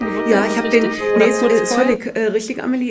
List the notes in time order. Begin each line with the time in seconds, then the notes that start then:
0.00 D#4 G4 A#4 D#5
0.97 G#3 G#4 C5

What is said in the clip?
Geburtstag. Ja, ich habe den Oder nee, kurz ist, völlig äh, richtig, Amelie.